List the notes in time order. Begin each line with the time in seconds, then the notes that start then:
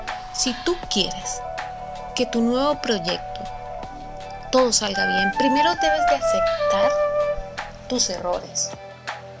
0.00 F#5
4.92 G5
5.34 A5
5.77 G5
5.97 F5
6.19 E5
6.58 D5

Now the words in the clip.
Si tú quieres que tu nuevo proyecto todo salga bien, primero debes de aceptar errores.